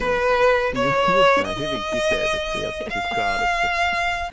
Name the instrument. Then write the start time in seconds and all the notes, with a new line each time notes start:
violin
0.00 B4
0.75 C#5
1.44 D#5
2.89 F5